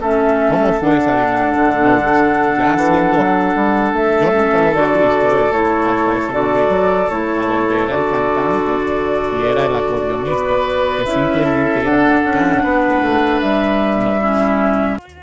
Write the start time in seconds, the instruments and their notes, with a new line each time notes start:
0.00 bassoon A3, clarinet C#4, oboe A4, flute E5
0.79 clarinet D4, bassoon D4, flute F#5
1.55 bassoon D3
2.75 bassoon E3
3.17 bassoon F#3
3.55 bassoon G3
3.92 bassoon A3, flute E5
4.31 clarinet C#4
4.73 bassoon D3, clarinet F#4, flute D5
5.50 bassoon A3, clarinet E4, flute C#5
6.31 bassoon D3, clarinet F#4, flute D5
6.68 bassoon F#3
7.09 bassoon A3, clarinet E4, flute C#5
7.89 bassoon D3, clarinet F#4, flute D5
10.26 bassoon B3, oboe B4
11.04 bassoon C#4, clarinet E4, flute E5
11.43 oboe A4
11.83 bassoon D4, clarinet D4, flute F#5
12.25 bassoon C#4
12.62 bassoon B3, oboe B4
13.01 bassoon A3
13.40 bassoon G3, flute E5
14.20 clarinet C#4, oboe E4